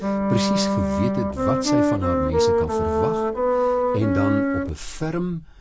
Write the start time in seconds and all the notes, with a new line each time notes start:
0.00 G3
1.35 C4
1.64 D4
2.01 C4
2.31 A#3
2.66 A3
3.33 B3
3.98 C#4